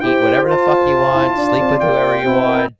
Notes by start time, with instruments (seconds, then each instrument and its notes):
0.00 tuba E4, trombone G4, horn C5, trumpet G5
0.44 tuba F4, trombone F4, trumpet A5
1.13 tuba E4
1.34 tuba D4, horn D5
1.59 tuba C4
1.80 tuba A#3, trumpet G5
2.22 tuba C4, trombone E4, horn C5
2.45 horn A#4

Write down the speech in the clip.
Eat whatever the fuck you want. Sleep with whoever you want.